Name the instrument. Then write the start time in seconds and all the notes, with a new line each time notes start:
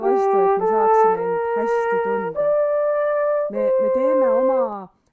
horn
0.01 G4
0.59 A4
1.16 A#4
2.35 D5
3.53 C5